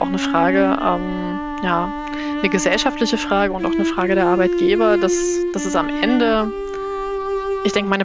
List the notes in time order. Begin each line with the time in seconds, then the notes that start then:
0.00 C#4
0.78 D4
3.59 E4
3.95 F4
5.55 D4
6.38 G4